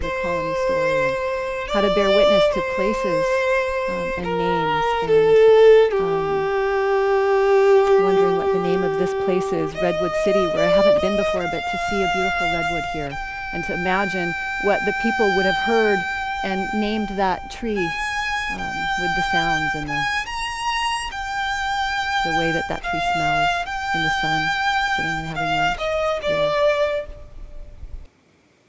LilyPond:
\new Staff \with { instrumentName = "violin" } { \time 4/4 \tempo 4 = 71 c''2 d''4 c''4~ | c''4 ais'4 a'4 g'4~ | g'2.~ g'8 dis''8~ | dis''8 d''8 dis''8 f''2 g''8~ |
g''1~ | g''4 gis''4 g''4. gis''8 | ais''4 g''2 f''4 | g''2 f''8 dis''8 d''4 | }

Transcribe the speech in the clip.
the colony story, and how to bear witness to places um, and names, and um, wondering what the name of this place is, Redwood City, where I haven't been before, but to see a beautiful redwood here, and to imagine what the people would have heard and named that tree um, with the sounds and the the way that that tree smells in the sun, sitting and having lunch there.